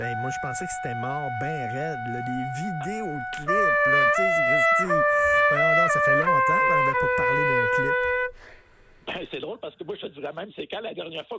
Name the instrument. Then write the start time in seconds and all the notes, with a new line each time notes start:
trumpet
0.00 F#5
3.47 D5
4.14 E5
4.88 D5
5.56 E5
5.88 D5
6.25 C5
6.93 B4